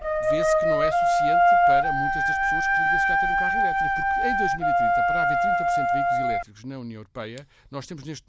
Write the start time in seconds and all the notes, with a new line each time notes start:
0.00 D#5
0.91 F5
1.82 G5
4.60 F5